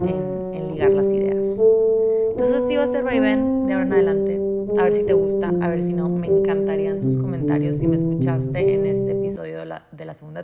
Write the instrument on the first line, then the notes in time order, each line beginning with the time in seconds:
tuba
0.00 F#3
0.80 G3
1.57 A3
2.36 B3
3.11 C4
3.90 G3
4.67 G#3
5.06 G3
5.45 F3
6.26 G3
7.01 C3
7.40 D3
7.81 E3
8.18 C3
8.57 G3